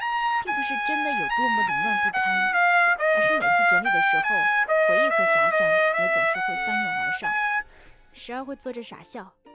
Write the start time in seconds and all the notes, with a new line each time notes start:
0.00 A#5
0.46 G#5
1.29 A#5
1.68 G#5
2.13 F#5
2.53 F5
2.98 D#5
3.41 F5
3.84 G5
4.23 G#5
4.67 D#5
5.10 E5
5.51 D#5
5.93 E5
6.34 F#5
7.22 G#5